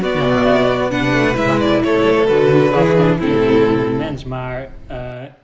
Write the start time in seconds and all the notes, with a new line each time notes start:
0.00 B3 F#4 D5
0.90 D4 B4 F#5
1.12 A3
1.33 G#3 E4 E5
1.59 D5
1.83 A3 A4 C#5
2.26 D3 F#4 B4
2.71 E3 E4 G#4
2.98 D4
3.19 A2 C4 E4 A4